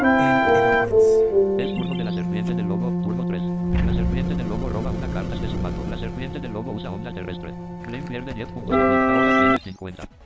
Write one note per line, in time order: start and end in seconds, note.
0.00 0.43 C4
0.00 0.87 E4
0.00 9.57 C5
0.00 0.88 G5
0.46 0.89 A#3
0.88 1.30 A3
0.88 8.70 F4
0.88 8.70 A5
1.30 1.73 G3
1.73 8.69 F3
8.70 9.57 C4
8.70 9.57 G4
8.70 9.57 E5